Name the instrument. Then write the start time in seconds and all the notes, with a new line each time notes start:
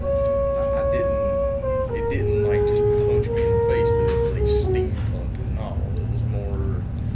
horn
0.00 C#5
1.61 C5
1.89 A#4
2.18 G#4
3.26 A#4
4.36 G#4
4.63 F#4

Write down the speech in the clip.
But I, I didn't it didn't like just punch me in the face that it was a steampunk novel